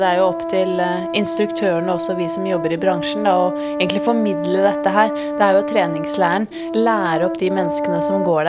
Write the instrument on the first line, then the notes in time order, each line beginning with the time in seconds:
horn
0.00 E4
2.76 D4
6.50 E4
7.40 D4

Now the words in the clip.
det er jo opp til eh, instruktørene og også vi som jobber i bransjen, da, å egentlig formidle dette her. Det er jo treningslæren. Lære opp de menneskene som går